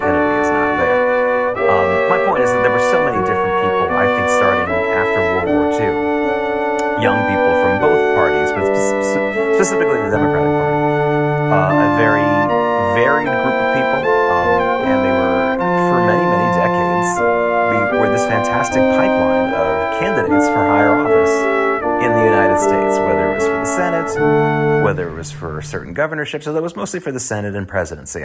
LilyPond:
<<
  \new Staff \with { instrumentName = "trumpet" } { \time 4/4 \tempo 4 = 77 d''2 e''4 d''4 | cis''4 d''4 e''4 fis''4~ | fis''4 g''4 fis''4 e''4~ | e''4 fis''2 a''4 |
ais''4 g''4 a''8. g''4~ g''16 | a''2 f''4 g''4~ | g''2 f''4 e''4 | d''4 e''2 fis''4 | }
  \new Staff \with { instrumentName = "horn" } { \time 4/4 a'4 b'4 cis''4 b'4 | ais'4 b'4 a'2~ | a'4 b'4 fis'4 b'4 | a'2. d''4~ |
d''4 c''2.~ | c''2 d''2 | c''4 ais'8 a'2 g'8 | f'4 ais'4 a'2 | }
  \new Staff \with { instrumentName = "trombone" } { \time 4/4 fis'2 g'4 fis'4~ | fis'2 e'4 d'4~ | d'1 | cis'4 d'2 f'4~ |
f'4 e'4 f'4 e'4 | f'2. g'8 f'8 | dis'4 e'4 d'4 cis'4 | d'2 cis'4 a4 | }
  \new Staff \with { instrumentName = "tuba" } { \time 4/4 d'4 b4 ais4 b4 | fis4 b4 cis'4 d'4 | cis'4 b4 a4 g4 | a4 d2 d'4 |
ais2 a8 ais8 c'4 | f2 ais4 b4 | c'4 cis'4 d'4 a4 | ais8 a8 g4 a4 d4 | }
>>